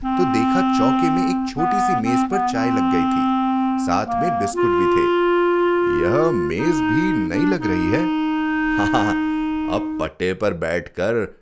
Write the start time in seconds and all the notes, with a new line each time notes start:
0.02 C4
1.54 B3
2.02 C4
2.28 B3
2.51 C4
4.05 A#3
4.53 F4
6.55 D#4
7.30 D4
7.58 D#4